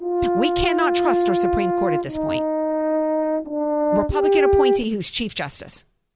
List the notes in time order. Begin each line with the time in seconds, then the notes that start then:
0.00 F4
2.06 D#4
3.45 D4
4.10 G4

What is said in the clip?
We cannot trust our Supreme Court at this point. Republican appointee who's Chief Justice.